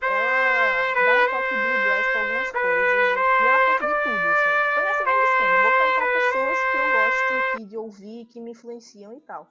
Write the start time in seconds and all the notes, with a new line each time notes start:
0.02 C5
0.95 B4
1.26 C5
2.54 B4
3.16 C5
3.80 D5
5.06 C5
6.00 B4
6.31 C5